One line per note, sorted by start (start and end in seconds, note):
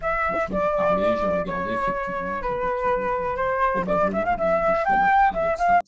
0.01 0.50 E5
0.51 1.46 D5
1.46 2.41 C#5
2.41 3.36 B4
3.36 3.85 C5
3.86 4.10 D5
4.13 4.25 E5
4.25 4.37 F5
4.37 4.85 E5
4.85 5.33 G5
5.33 5.57 E5
5.58 5.81 F5